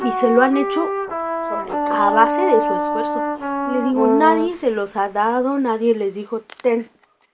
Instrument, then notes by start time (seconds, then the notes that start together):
trombone
0.00 F#4
0.52 G4
1.09 E4
1.72 D4
3.39 C#4
3.93 A3